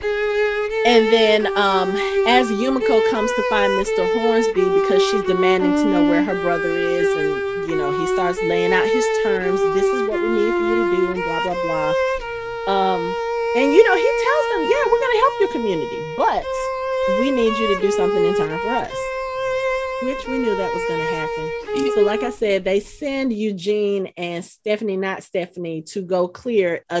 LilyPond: \new Staff \with { instrumentName = "violin" } { \time 4/4 \tempo 4 = 86 gis'4 a'4 g'2 | a'8 b'4 a'4 g'4 fis'8 | d'4 g'2 fis'4 | a'4. g'4 f'4. |
ais'8 c''4 ais'2~ ais'8~ | ais'2.~ ais'8 c''8~ | c''4 cis''8 gis'4 ais'8 c''4~ | c''4 ais'2 gis'4 | }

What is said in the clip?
and then um, as Yumiko comes to find Mr. Hornsby because she's demanding to know where her brother is, and you know, he starts laying out his terms. This is what we need for you to do, and blah blah blah. Um, and you know, he tells them, Yeah, we're gonna help your community, but we need you to do something in turn for us. Which we knew that was going to happen. So, like I said, they send Eugene and Stephanie, not Stephanie, to go clear a